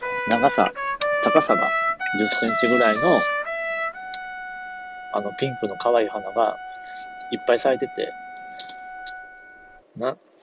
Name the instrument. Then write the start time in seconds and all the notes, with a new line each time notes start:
trumpet
0.01 B4
0.75 C#5
1.00 D5
1.47 E5
1.99 F#5
2.47 E5
2.95 D5
3.45 E5
3.93 F#5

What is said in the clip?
長さ、高さが 10センチぐらいの、あの、ピンクの可愛い花がいっぱい咲いてて、なん